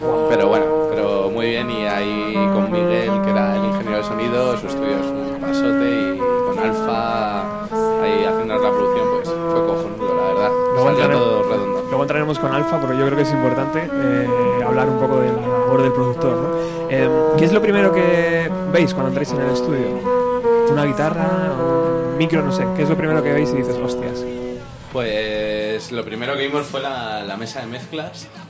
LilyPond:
\new Staff \with { instrumentName = "bassoon" } { \time 4/4 \tempo 4 = 78 dis2 gis4 g8 f8 | g4 gis4 cis4 cis'4 | b8 a8 gis4 a4 b4 | e4 b2. |
e'4 dis'4 cis'8 b8 a4 | b4 e4 dis4 e4 | fis4 b,4 b8 ais8 gis8 fis8 | e4 fis4 b,2 | }